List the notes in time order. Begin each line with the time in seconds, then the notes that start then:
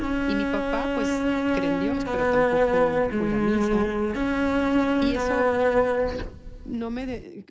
0.00 C#4
2.06 B3
3.11 G#3
4.14 C#4
5.15 B3